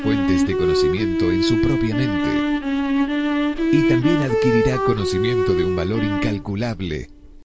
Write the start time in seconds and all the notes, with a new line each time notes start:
0.00 C#4
0.49 F#4
0.98 E4
1.91 D4
2.61 C#4
3.08 D4
3.58 E4
4.02 D4
4.29 A4
4.73 G4
4.98 F#4
5.94 D4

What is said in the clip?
fuentes de conocimiento en su propia mente. Y también adquirirá conocimiento de un valor incalculable